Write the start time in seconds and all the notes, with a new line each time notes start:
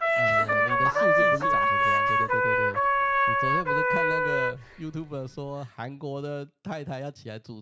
0.00 E5
0.47 D5
0.69 C#5
0.94 D5
1.40 C#5
2.28 B4
2.74 C#5
3.65 B4